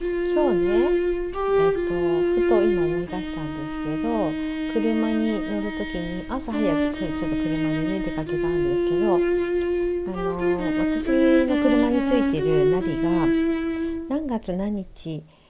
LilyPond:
\new Staff \with { instrumentName = "viola" } { \time 4/4 \tempo 4 = 136 f'2. g'4 | f'2. dis'4~ | dis'1~ | dis'2~ dis'8. d'4 dis'16~ |
dis'2~ dis'8. f'4~ f'16~ | f'2. g'8 f'8 | dis'4 e'4 d'4 cis'4 | fis'4 e'2. | }